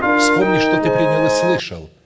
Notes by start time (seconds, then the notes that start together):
0.00 D4 F4 A#4 F5
0.41 D#4 G5
0.80 G#3 C5 G#5